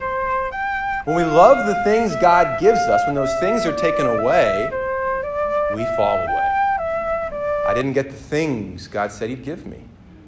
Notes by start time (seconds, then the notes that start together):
0.00 C5
0.51 G5
1.06 F5
2.08 E5
2.61 F5
3.14 E5
3.66 D5
4.18 E5
4.70 C5
5.22 D5
5.77 E5
6.27 G5
6.78 E5
7.30 D5